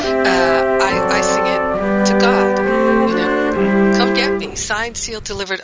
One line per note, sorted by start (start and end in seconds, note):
0.00 0.90 C4
0.00 1.80 C4
0.00 0.89 G4
0.00 0.88 E5
0.89 1.77 F#3
0.89 1.77 A4
0.89 2.62 D5
1.77 2.65 G3
1.77 2.68 B3
1.77 3.09 G4
2.62 3.54 A3
2.62 3.11 C4
2.62 4.39 C5
3.09 3.55 D4
3.09 3.53 F#4
3.55 4.44 G3
3.55 4.43 E4
3.55 4.44 G4